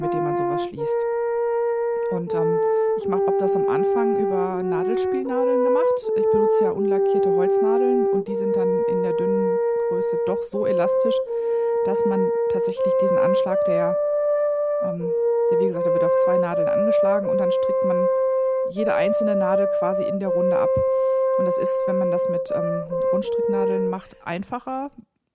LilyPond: \new Staff \with { instrumentName = "horn" } { \time 4/4 \tempo 4 = 80 f'4 ais'2 a'4 | g'2 fis'4 b'4 | a'4 g'2 ais'4~ | ais'2 c''4 ais'4~ |
ais'4 c''4 d''2 | ais'4 c''4 d''4 c''4~ | c''4 d''2 c''4~ | c''2 d''8 c''8 ais'4 | }